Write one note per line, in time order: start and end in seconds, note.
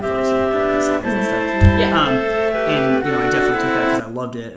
0.00 0.53 C4
0.00 0.51 C4
0.00 1.00 G4
0.00 1.01 E5
0.51 1.02 B3
0.51 1.01 D4
1.02 1.52 A3
1.02 2.02 E4
1.02 2.52 C5
1.02 2.02 A5
1.52 2.02 G3
2.02 3.05 A3
2.02 2.51 A4
2.02 2.99 E5
2.51 3.01 G4
2.51 3.02 B4
2.99 3.51 F#4
2.99 4.00 A4
2.99 3.99 F#5
3.05 3.53 D4
3.51 4.00 C4
3.51 4.00 E4